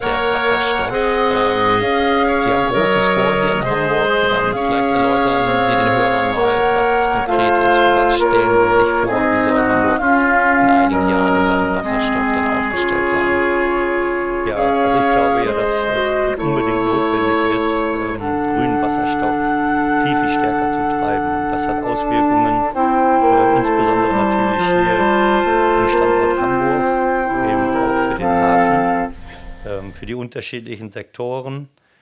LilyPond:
<<
  \new Staff \with { instrumentName = "flute" } { \time 4/4 \tempo 4 = 66 fis''2 f''4 dis''4~ | dis''4 f''2 fis''4 | f''4 cis''4 dis''4 f''4 | dis''2 cis''2 |
f''4 dis''4 cis''2 | fis''1 | a''4 g''4 a''2~ | a''4 g''2 f''4 | }
  \new Staff \with { instrumentName = "oboe" } { \time 4/4 cis''4 dis''4. cis''4. | c''4 cis''2. | c''4 ais'4 gis'8 fis'8 f'4 | ais'4 gis'2. |
cis''4 c''4 cis''2 | a'1~ | a'4 c''2.~ | c''2~ c''8 ais'8 a'4 | }
  \new Staff \with { instrumentName = "clarinet" } { \time 4/4 ais'4 gis'2 ais'4 | gis'2. ais'4 | f'2 dis'4 cis'4~ | cis'4 c'4 f'2 |
gis'4. fis'8 e'2 | d'1~ | d'4 e'2 f'4~ | f'2 e'4 c'4 | }
  \new Staff \with { instrumentName = "bassoon" } { \time 4/4 ais4 c'4 cis'4 fis4 | gis4 cis'4 c'4 ais4 | a4 ais4 c'4 cis'4 | fis4 gis4 cis2 |
cis'4 gis4 a2 | d1 | d'4 c'8 ais8 a8 g8 f8 g8 | a8 ais8 c'4 c4 f4 | }
>>